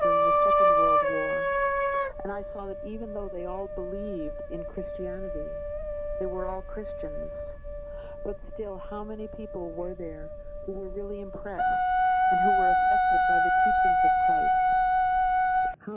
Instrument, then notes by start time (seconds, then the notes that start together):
flute
0.00 D5
1.04 C#5
2.08 D5
11.56 F#5